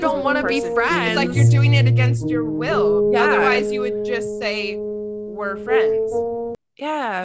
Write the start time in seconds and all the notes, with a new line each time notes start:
0.02 C#4
0.23 C4
0.44 A#3
0.89 F3
1.34 A#2
2.21 D#3
2.68 G#3
5.67 A3
6.11 A#3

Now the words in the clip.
don't want to be friends. It's like you're doing it against your will. Yeah. Otherwise, you would just say, we're friends. Yeah.